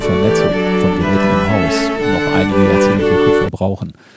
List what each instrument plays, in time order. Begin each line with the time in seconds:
0.00 cello D3, viola A3, violin F#4 D5
0.26 cello E3, violin G4
0.49 cello F#3, viola D4, violin A4
1.00 cello G3, violin B4 E5
1.46 cello A3, viola C#4, violin A4
1.99 cello D3, viola D4, violin F#5
2.49 cello G3, violin G4 B4
2.97 cello D4, violin F#4 A4